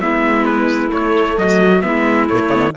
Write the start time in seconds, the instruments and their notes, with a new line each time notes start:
0.00 cello G#3, viola B3, clarinet E4, trumpet E5
0.45 trumpet B4
0.89 viola A3, cello A3, trumpet C#5
1.36 cello F#3, clarinet F#4, trumpet D#5
1.81 cello G#3, viola B3, clarinet E4, trumpet E5
2.28 cello A3, viola A3, trumpet C#5
2.53 viola B3